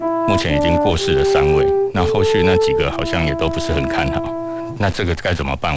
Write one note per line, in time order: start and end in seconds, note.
0.00 0.46 E4
0.48 0.96 D4
0.96 1.92 G4
1.94 2.87 A4
2.87 4.79 E4